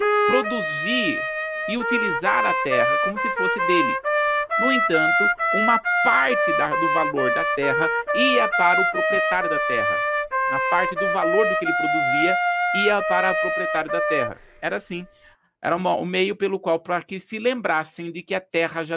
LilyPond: \new Staff \with { instrumentName = "trumpet" } { \time 4/4 \tempo 4 = 134 gis'4 dis''2. | ais'4 c''4 d''4 c''8 ais'8 | c''4 d''4 e''4 f''4 | e''4 f''4 d''4 c''4 |
d''4 ais'4 d''4 f''4 | dis''4 d''2 c''4~ | c''8 d''8 dis''4 f''2~ | f''4 dis''2 d''4 | }